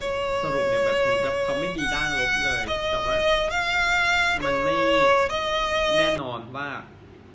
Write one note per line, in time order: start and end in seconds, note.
0.00 1.77 C#5
1.77 2.66 F#5
2.67 3.50 D#5
3.50 4.38 F5
4.41 5.29 C#5
5.29 6.17 D#5